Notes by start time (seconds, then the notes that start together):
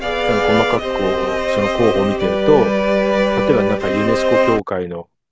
0.00 B3 G#4 D5 F5
0.77 C4 G4 C5 D#5
2.19 G3 B4 D5
3.79 C4 C5 D#5